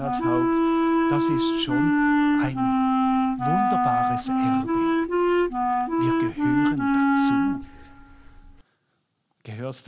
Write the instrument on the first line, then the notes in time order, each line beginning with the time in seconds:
clarinet
0.00 B3
0.19 E4
1.65 D4
2.52 C4
3.36 B3
4.24 C4
4.64 E4
5.07 F4
5.49 B3
5.87 E4
6.36 D4
6.75 C#4